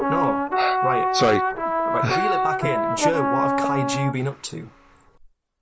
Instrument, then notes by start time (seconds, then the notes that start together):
trombone
0.00 C#4
0.51 F#4
1.56 E4
2.09 F#4
2.60 E4
2.99 D4
3.12 C#4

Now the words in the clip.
No. Right, Sorry, right, reel it back in. Joe, what have Kaiju been up to?